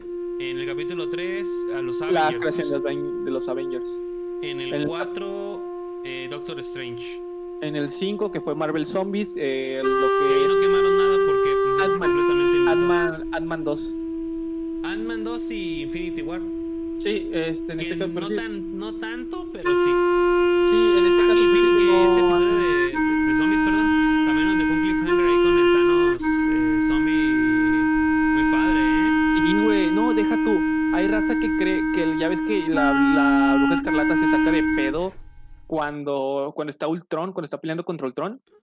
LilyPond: \new Staff \with { instrumentName = "clarinet" } { \time 4/4 \tempo 4 = 55 f'1~ | f'1~ | f'4 g'2 f'4 | e'1~ |
e'2 f'2~ | f'4 dis'2 f'4 | dis'1~ | dis'2 cis'4 dis'4 | }